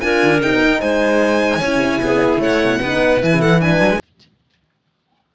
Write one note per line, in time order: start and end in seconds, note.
0.00 0.42 D4
0.00 0.40 F4
0.00 0.80 A#4
0.00 0.40 G#5
0.41 1.61 D#4
0.41 0.81 D#4
0.41 0.80 G5
0.80 1.60 G#3
0.80 1.59 C5
0.80 2.40 G#5
1.59 2.00 C#4
1.59 2.82 E4
1.59 1.99 C#5
2.02 2.38 B3
2.02 2.40 G#4
2.38 2.78 A3
2.38 2.80 C#5
2.38 3.22 F#5
2.80 3.22 B3
2.80 3.19 D#4
2.80 3.39 B4
3.19 3.81 E3
3.19 3.59 E4
3.19 3.41 G#5
3.39 3.59 A4
3.39 3.60 F#5
3.59 3.99 D4
3.59 4.00 B4
3.59 4.00 G#5
3.81 3.90 F#3
3.90 4.00 G#3